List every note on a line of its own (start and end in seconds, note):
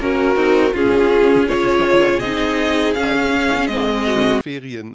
0.00 0.35 A#3
0.00 0.35 C#4
0.00 0.75 F#4
0.00 0.74 A#4
0.35 0.72 C4
0.35 0.72 D#4
0.72 2.20 C#4
0.72 1.47 C#4
0.72 1.46 F4
0.72 1.48 G#4
1.47 2.21 F4
1.47 4.06 G#4
1.47 2.19 C#5
2.19 2.94 C4
2.19 2.95 D#4
2.19 2.93 D#5
2.93 3.69 C#4
2.93 3.67 C#4
2.93 3.67 F5
3.67 4.41 G#3
3.67 4.41 C4
3.67 4.41 D#5
4.06 4.41 F#4